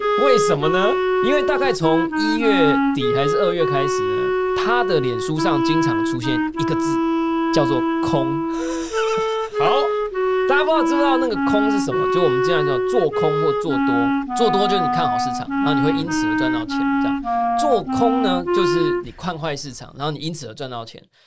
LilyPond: \new Staff \with { instrumentName = "clarinet" } { \time 4/4 \tempo 4 = 101 gis'4 fis'2 e'8 dis'8 | cis'4 gis'4 fis'2~ | fis'4 e'4. dis'8 e'4~ | e'2. a'4 |
gis'4 fis'4 e'4 cis'4 | fis'2 gis'4 cis'4 | b2 cis'4 dis'4 | cis'4 ais4 c'4 f'4 | }